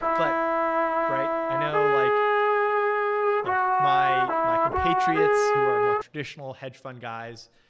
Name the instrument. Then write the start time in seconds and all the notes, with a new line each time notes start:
trombone
0.01 E4
1.73 G#4
3.45 F#4
4.29 E4
4.72 F#4
5.15 G#4